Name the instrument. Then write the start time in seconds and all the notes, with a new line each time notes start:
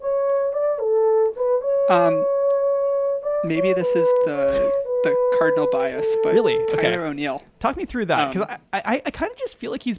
horn
0.00 C#5
0.53 D5
0.79 A4
1.36 B4
1.61 C#5
3.22 D5
3.54 C#5
3.79 B4
4.32 C#5
4.85 B4
5.93 A4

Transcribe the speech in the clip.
Um, maybe this is the the cardinal bias, but Really? Okay. Tyler O'Neill. Talk me through that because Um, I, I, I kind of just feel like he's